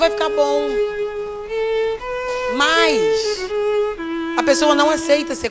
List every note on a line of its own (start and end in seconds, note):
0.00 1.48 G#4
1.48 1.98 A4
1.99 2.73 B4
2.74 3.23 A4
3.23 3.35 G#4
3.36 3.48 F#4
3.48 3.97 G#4
3.97 5.46 E4